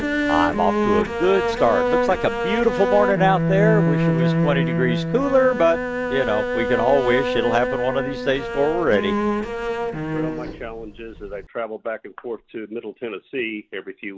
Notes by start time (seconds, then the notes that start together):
0.00 D4
0.53 G#3
1.06 A#3
1.57 B3
2.12 A#3
2.63 B3
3.15 E3
5.21 B3
8.35 A#3
8.91 G#3
9.43 A#3
9.93 D#3